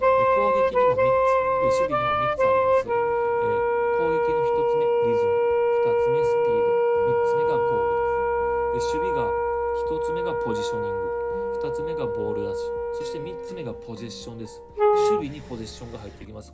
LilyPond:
\new Staff \with { instrumentName = "saxophone" } { \time 4/4 \tempo 4 = 126 c''4. b'8 c''2 | d''4 c''4 ais'2~ | ais'1~ | ais'1~ |
ais'1~ | ais'1~ | ais'1~ | ais'2. gis'4 | }